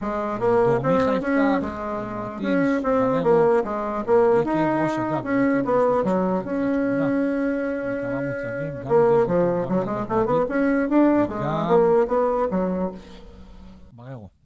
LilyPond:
\new Staff \with { instrumentName = "bassoon" } { \time 4/4 \tempo 4 = 149 gis4 ais4 c'4 cis'4 | gis2 cis'4 c'4 | ais4 gis4 ais4 dis'4~ | dis'4 cis'4 b4 fis4 |
cis'1~ | cis'2 ais4 f4 | fis8 gis8 a8 b8 cis'4 d'4 | gis4 ais4 b4 fis4 | }